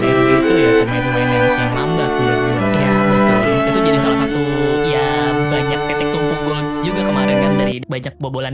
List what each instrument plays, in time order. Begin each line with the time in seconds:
0.00 cello C4, viola E4, violin G4 E5
0.42 violin A4 F#5
0.86 cello B3, viola D4, violin B4 G5
1.71 cello A3, violin F#4 F#5
2.57 cello G3, violin B4 E5
3.43 cello A3, viola C#4, violin A4
4.27 cello D3, viola D4, violin F#5
6.87 cello G3, violin B4 D5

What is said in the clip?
HCRB itu ya pemain-pemain yang yang lambat menurut gua. Iya betul. Itu jadi salah satu ya banyak titik tumpu gol juga kemarin kan dari banyak bobolan